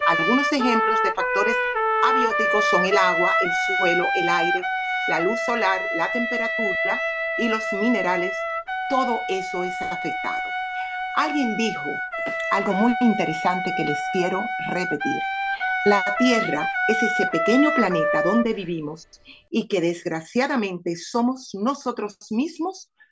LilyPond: \new Staff \with { instrumentName = "trumpet" } { \time 4/4 \tempo 4 = 104 d''4 a'4 b'4 a'4 | d''4 e''4 fis''4 g''4 | fis''4 e''2.~ | e''2. fis''4~ |
fis''1~ | fis''4 e''4 fis''2~ | fis''2 g''4 fis''4 | e''8 fis''16 g''16 fis''4 e''4 d''4 | }